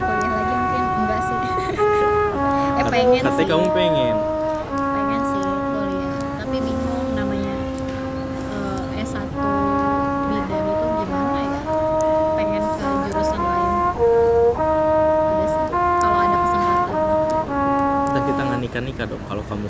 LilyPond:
\new Staff \with { instrumentName = "trombone" } { \time 4/4 \tempo 4 = 103 fis'2. gis'4 | cis'4 b8 cis'8 dis'2 | cis'2. c'4~ | c'1 |
cis'2 dis'4 cis'4 | dis'2 cis'8 dis'8 f'4 | ais4 dis'2 f'4~ | f'4 dis'4 cis'2 | }